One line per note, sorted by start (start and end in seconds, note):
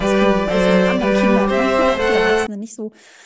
0.00 0.47 G3
0.00 0.49 G4
0.00 0.48 B4
0.00 1.47 D5
0.49 0.99 F#3
0.49 0.98 A4
0.49 0.98 C5
0.99 1.49 G3
0.99 1.98 G4
0.99 1.47 B4
1.47 1.97 C4
1.47 2.46 C5
1.47 1.99 E5
1.97 2.46 A3
1.97 2.47 A4
1.97 2.47 F#5